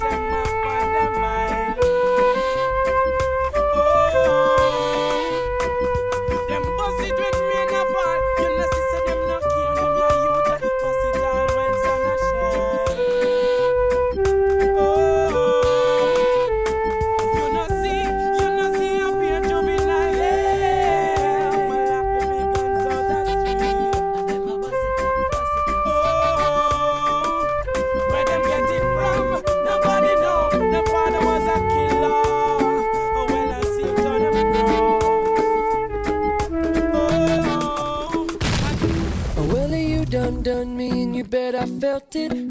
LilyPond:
\new Staff \with { instrumentName = "flute" } { \time 4/4 \tempo 4 = 51 a'4. b'8 c''4 d''8 c''8 | b'2 c''2 | d''4 c''2 b'4 | g'4 b'4 a'4 g'4~ |
g'1~ | g'4 c''8 d''2 c''8~ | c''4 d''4 a'2~ | a'8 gis'8 a'4. gis'8 e'4 | }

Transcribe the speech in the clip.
them up on their mind. Oh, them bust it when rain a fall. You know see say them no care them your youth bust it all when sun a shine. Oh, you know see, you know see up here juvenile. Yeah, I'ma lock the big guns out that street. And them a bust it up, bust it up. Oh, where them get it from? Nobody know. The father was a killer. Oh, well, I see how them grow. You done done me and you bet I felt it.